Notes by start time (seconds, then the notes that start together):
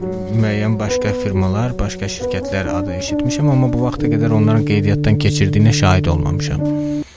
0.00 F#3
0.87 B3
1.31 F#3
2.19 B3
2.41 C#4
2.64 D4
2.86 C#4
3.08 D4
3.98 D3
6.58 D4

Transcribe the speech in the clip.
müəyyən başqa firmalar, başqa şirkətlər adı eşitmişəm, amma bu vaxta qədər onların qeydiyyatdan keçirdiyinə şahid olmamışam.